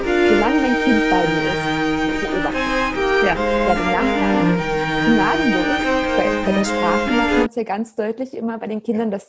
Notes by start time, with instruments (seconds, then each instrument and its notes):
0.00 cello D4, viola F4, violin A#4 F5
0.42 viola D#4, cello D#4, violin G5
1.24 cello D#3
2.14 cello D#4
2.31 cello D4
2.52 cello C4, violin C5 G#5
2.94 cello A#3, violin G4 G5
3.34 cello G#3, violin C5 F5
3.74 cello A#3, viola D4, violin A#4
3.97 cello G#3, viola C4
4.14 cello G3, viola D4
4.40 cello F3
4.57 cello D#3, viola D#4, violin G5
5.41 cello D#4
5.60 cello D4
5.83 cello C4, violin C5
6.05 cello A#3
6.23 cello G#3
6.45 cello G3, violin D#5
6.63 cello G#3, violin C5 F5
7.08 cello A#3, viola D4, violin A#4
7.29 cello B3, violin G#4